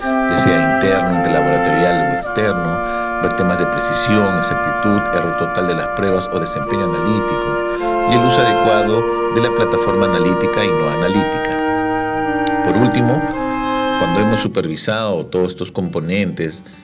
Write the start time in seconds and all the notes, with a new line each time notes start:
0.00 C4 G4 E5
1.10 F3 A4 F5
2.21 A#3 F4 D5
6.65 F4 A#4
7.77 A3 C5 F5
8.88 A#3 A#4 D5
11.11 D#4 G5
12.22 D4
13.32 C4 C5 G#5